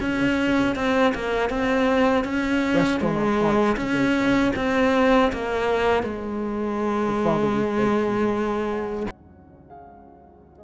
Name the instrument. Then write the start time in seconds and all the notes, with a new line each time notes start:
cello
0.00 C#4
0.75 C4
1.14 A#3
1.49 C4
2.24 C#4
3.00 G#3
3.76 C#4
4.55 C4
5.32 A#3
6.02 G#3